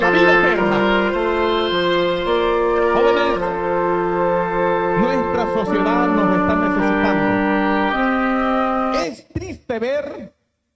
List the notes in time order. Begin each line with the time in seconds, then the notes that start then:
0.00 F3 F4 A4 C5
0.56 G3 A#4
1.12 A3 C5
1.70 F3
2.25 A#3 D5
2.83 A#4
3.36 F3 A4 C5
5.65 F#3 D4 D5
6.78 G3 G4 A#4
7.90 C4 D#5